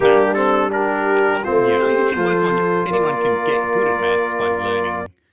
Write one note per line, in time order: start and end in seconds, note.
0.00 1.44 G3
0.00 0.35 A#3
0.00 0.72 D4
0.00 0.34 G4
0.34 0.69 C4
0.34 0.70 A4
0.69 1.41 D4
0.69 1.43 G4
0.69 1.44 A#4
1.43 2.15 A3
1.43 2.16 C4
1.43 1.78 F4
1.43 2.89 C5
1.78 2.14 G4
2.15 2.88 F3
2.15 5.05 F4
2.15 2.89 A4
2.90 5.06 A#3
2.90 5.06 A#4
2.90 5.06 D5